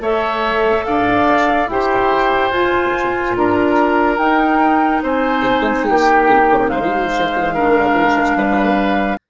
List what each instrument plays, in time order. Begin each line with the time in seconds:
0.00 bassoon A3, clarinet A4, oboe C#5, flute E5
0.85 bassoon D4, oboe D5, flute F5
1.66 bassoon E4, clarinet G4, oboe C5, flute G5
2.50 bassoon F4, clarinet F4, flute G#5
3.36 bassoon D4, oboe A#4, flute A#5
4.18 bassoon D#4, clarinet D#4, flute G5
5.02 bassoon C4, oboe C5, flute G#5
5.86 bassoon A#3, oboe G4, flute G5
6.69 bassoon G#3, oboe C5, flute F5
7.54 clarinet D4, oboe A#4
8.36 bassoon G3, oboe B4